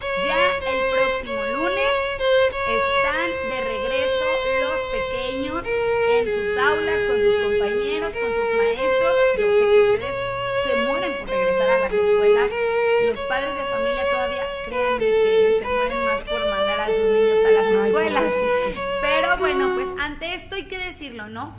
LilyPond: \new Staff \with { instrumentName = "violin" } { \time 4/4 \tempo 4 = 96 cis''4 c''4 cis''4. c''8 | cis''4 c''2.~ | c''4 ais'4 gis'2~ | gis'4 ais'4 c''4 gis'4 |
cis''2 c''4 gis'4 | ais'4 cis''2~ cis''8 b'8 | a'4 b'8 cis''8 d''4 a'4~ | a'4 b'4 cis''4 fis'4 | }